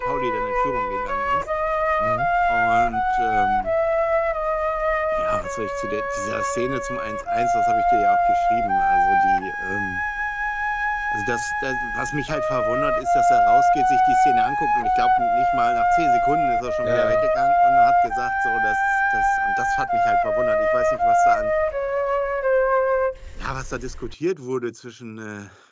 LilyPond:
\new Staff \with { instrumentName = "flute" } { \time 4/4 \tempo 4 = 83 b'4. cis''8 dis''4 f''4 | fis''4 e''4 dis''4. cis''8~ | cis''2 f''2 | g''4 gis''2.~ |
gis''4 dis''4 f''4 fis''4 | gis''8 fis''8 f''2 dis''4 | f''4 g''2~ g''8 f''8 | dis''4 f''8 dis''8 cis''4 c''4 | }